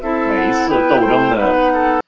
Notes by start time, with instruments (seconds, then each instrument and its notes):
0.00 bassoon C4, clarinet E4, oboe A4, flute E5
0.34 flute F#5
0.69 bassoon B3, oboe B4, flute G5
1.00 bassoon A3, oboe C5
1.37 bassoon B3, clarinet D#4, oboe B4, flute F#5
1.73 oboe A4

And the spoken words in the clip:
每一次斗争的